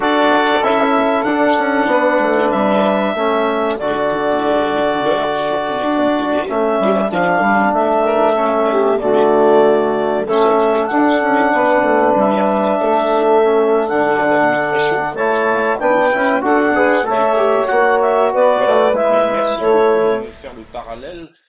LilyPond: <<
  \new Staff \with { instrumentName = "clarinet" } { \time 4/4 \tempo 4 = 95 d''4 e''4 fis''2 | e''2 d''2~ | d''2~ d''16 e''4 f''8.~ | f''16 e''2 d''4.~ d''16~ |
d''16 e''4 fis''2 e''8.~ | e''2 fis''2 | a''4 g''4 fis''4 e''4 | fis''8 e''8 d''4 e''4 cis''4 | }
  \new Staff \with { instrumentName = "saxophone" } { \time 4/4 a'2. b'4~ | b'4 a'2.~ | a'1~ | a'8. ais'8 a'8 g'8 fis'4.~ fis'16~ |
fis'16 a'2 b'4.~ b'16~ | b'16 a'2.~ a'8. | cis''4 b'4 a'8 b'8 cis''4~ | cis''4 b'2 a'4 | }
  \new Staff \with { instrumentName = "trombone" } { \time 4/4 fis'4 e'4 d'2~ | d'4 cis'4 fis'2~ | fis'2~ fis'16 cis'4 d'8.~ | d'4~ d'16 cis'4 a4.~ a16~ |
a16 cis'4 d'2~ d'8.~ | d'4~ d'16 cis'8. d'2 | e'4 d'8 e'8 fis'8 gis'8 a'8 g'8 | fis'2 e'2 | }
  \new Staff \with { instrumentName = "bassoon" } { \time 4/4 d'4 cis'4 d'8 cis'8 b8 a8 | g4 a4 d2~ | d4~ d16 d'4 a8 g8 f8 g16~ | g16 a2 d4.~ d16~ |
d16 a4 d'8 cis'8 b8 a8 g8.~ | g16 a4.~ a16 d2 | a4 b8 cis'8 d'4 a4 | ais4 b8 a8 gis4 a4 | }
>>